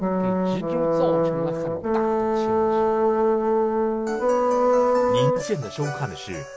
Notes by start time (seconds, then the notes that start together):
0.00 F#3
0.59 E3
1.83 A3
4.18 B3